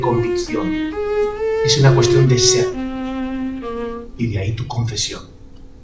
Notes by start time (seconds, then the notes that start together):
0.00 F4
0.48 D#4
0.92 G#4
1.36 A4
1.85 F4
2.28 F#4
2.72 C4
3.61 A#3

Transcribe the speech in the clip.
convicción, es una cuestión de ser. Y de ahí tu confesión.